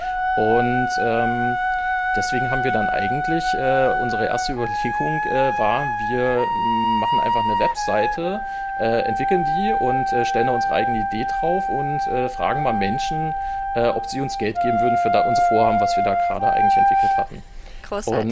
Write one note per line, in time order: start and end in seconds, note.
0.00 4.55 F#5
4.55 6.36 G#5
6.36 7.72 A#5
7.74 8.15 G#5
8.15 14.52 G5
14.54 16.36 F5
16.38 17.29 G5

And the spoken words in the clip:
Und ähm, deswegen haben wir dann eigentlich, äh, unsere erste Überlegung äh, war, wir machen einfach eine Webseite, äh, entwickeln die und äh, stellen da unsere eigene Idee drauf und äh, fragen mal Menschen, äh, ob sie uns Geld geben würden für da unser Vorhaben, was wir da gerade eigentlich entwickelt hatten. Großartig.